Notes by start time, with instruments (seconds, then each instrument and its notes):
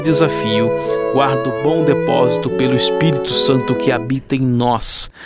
0.00 tuba G#3, horn E4 B4, violin B4
0.82 tuba A3, violin C#5
1.25 horn A4
1.63 tuba E3, violin B4
2.05 horn D4 G#4
2.45 tuba F#3, horn C#4 F#4, violin A4
3.28 tuba G#3, horn B3, violin B4
3.70 horn E4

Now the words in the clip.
desafio, guarda o bom depósito pelo Espírito Santo que habita em nós.